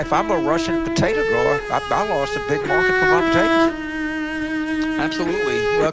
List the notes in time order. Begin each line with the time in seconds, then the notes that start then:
0.01 E4
1.06 A4
1.58 G#4
2.68 F#4
3.19 E4
3.68 D#4
5.29 G#4